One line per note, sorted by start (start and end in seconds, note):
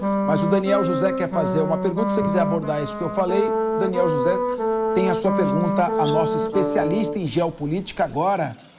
0.00 0.64 G3
0.64 1.29 C4
1.31 1.94 F#3
1.94 2.60 G3
2.61 3.26 G#3
3.26 3.91 A3
3.92 4.57 B3
4.57 5.22 A3
5.24 5.85 G3
5.85 6.50 A3
6.51 7.16 D3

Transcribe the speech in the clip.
Mas o Daniel José quer fazer uma pergunta, se você quiser abordar isso que eu falei, Daniel José tem a sua pergunta a nosso especialista em geopolítica agora,